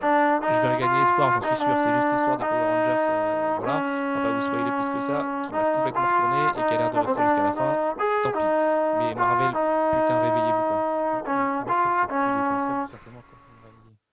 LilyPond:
\new Staff \with { instrumentName = "trombone" } { \time 4/4 \tempo 4 = 149 d'4 dis'4 f'4. dis'8 | d'2 dis'2~ | dis'4 cis'2.~ | cis'4.~ cis'16 dis'4 f'4~ f'16~ |
f'16 dis'4 d'16 c'16 d'4 dis'4 gis'16~ | gis'8. dis'2 f'4 dis'16~ | dis'1 | cis'4 f'4 cis'2 | }